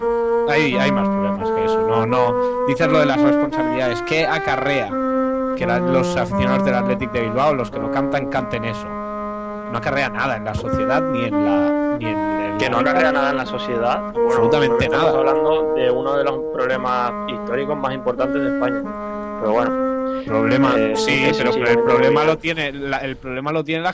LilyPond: \new Staff \with { instrumentName = "bassoon" } { \time 4/4 \tempo 4 = 86 ais4 g4 a4 b4 | c'8 d'8 dis'8 f'8 g'4 c'4 | f4 g4 gis4 cis4 | gis2.~ gis16 c'8.~ |
c'16 d'4 dis'4 c'4 gis8.~ | gis16 ais4 dis2~ dis8. | gis2 cis'4 gis4 | c'4 cis'4 a4 ais4 | }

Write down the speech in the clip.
Hay, hay más problemas que eso. No, no. Dices lo de las responsabilidades. ¿Qué acarrea que la- los aficionados del Athletic de Bilbao, los que lo cantan, canten eso? No acarrea nada en la sociedad ni en la. Ni en el, Que no acarrea nada en la sociedad. Bueno, Absolutamente que estamos nada. hablando de uno de los problemas históricos más importantes de España. Pero bueno, Problema, Eh, sí, sí, pero el problema lo tiene la, el problema lo tiene la